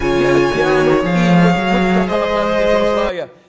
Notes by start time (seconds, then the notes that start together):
0.00 C#3 F4 C#5 G#5
0.52 D#3 F#4
1.02 F3 G#4 F5
1.56 F#3
2.07 G#3 C5 D#5